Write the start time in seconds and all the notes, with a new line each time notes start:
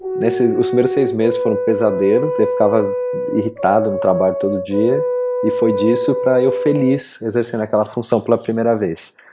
0.00 F#4
1.19 B4
3.56 C#5
4.70 B4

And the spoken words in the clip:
Nesse, os primeiros seis meses foram pesadelo, eu ficava irritado no trabalho todo dia, e foi disso para eu feliz exercendo aquela função pela primeira vez,